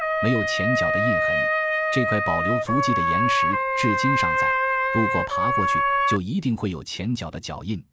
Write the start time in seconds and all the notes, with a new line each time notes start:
0.00 D#5
2.67 C#5
3.52 C5
5.30 C#5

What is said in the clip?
没有前脚的印痕。这块保留足迹的岩石至今尚在。”如果爬过去，就一定会有前脚的脚印。